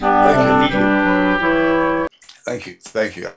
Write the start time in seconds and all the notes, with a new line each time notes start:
0.00 G2 B3 D4 G4
0.32 C4 A4
0.68 G3 D4 G4 B4
1.04 F#3
1.39 E3 E4 C#5